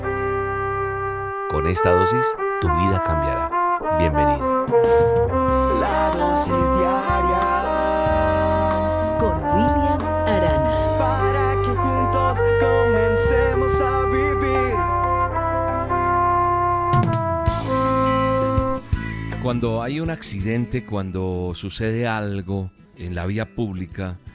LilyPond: \new Staff \with { instrumentName = "trombone" } { \time 4/4 \tempo 4 = 102 g'2. a'4 | g'8 f'8 e'4 f'8 dis'8 d'8 c'8 | ais4 c'4 dis'8 d'8 c'4 | f'4 dis'2. |
d'4 dis'2 g'4 | f'4 ais'2 g'4~ | g'4 f'4 e'4 f'4~ | f'4 e'4 c'2 | }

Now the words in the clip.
Con esta dosis, tu vida cambiará. Bienvenido. La dosis diaria con William Arana. Para que juntos comencemos a vivir Cuando hay un accidente, cuando sucede algo en la vía pública,